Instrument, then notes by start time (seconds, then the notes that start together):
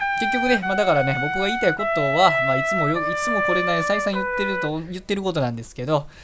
trumpet
0.00 G5
0.61 F#5
1.78 E5
2.94 D5
4.13 B4